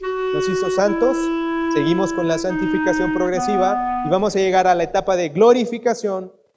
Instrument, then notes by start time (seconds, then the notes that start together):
clarinet
0.00 F#4
0.84 E4
2.46 D#4
3.33 B3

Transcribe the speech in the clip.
nos hizo santos, Seguimos con la santificación progresiva y vamos a llegar a la etapa de glorificación